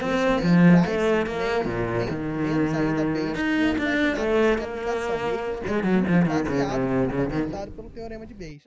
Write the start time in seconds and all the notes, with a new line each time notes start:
0.00 C4
0.42 F3
0.85 A3
1.26 A#3
1.65 A#2
2.10 D#3
3.34 D#4
3.78 D4
4.16 A3
4.57 A#3
5.67 G#3
5.83 F#3
6.08 F3
6.25 D#3
6.48 C#3
6.68 C3
7.10 C#3
7.30 D#3